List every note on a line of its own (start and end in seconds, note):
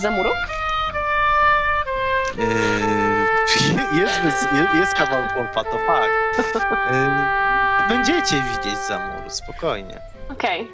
0.00 0.47 F5
0.47 0.93 D#5
0.93 1.85 D5
1.85 2.32 C5
2.37 2.80 A#4
2.80 3.73 A4
3.75 5.62 G4
5.65 6.57 A4
6.57 9.38 G4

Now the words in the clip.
za muru? Yy, jest, jest kawał chłopa, to fakt. Yy, będziecie widzieć za mur, spokojnie. Okej,